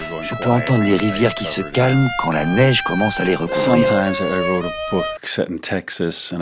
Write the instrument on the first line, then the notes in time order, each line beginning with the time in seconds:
violin
0.00 E5
1.72 F5
2.31 G5
3.46 C5
4.03 C#5
4.60 D#5